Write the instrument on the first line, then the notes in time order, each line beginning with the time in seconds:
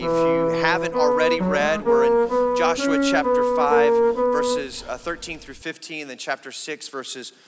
bassoon
0.00 E3
0.91 B3
1.39 F#3
1.58 G#3
1.84 A#3
2.28 B3
2.77 C#4
3.21 B3
3.68 A#3
4.14 B3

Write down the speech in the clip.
If you haven't already read, we're in Joshua chapter 5, verses uh, 13 through 15, then chapter 6, verses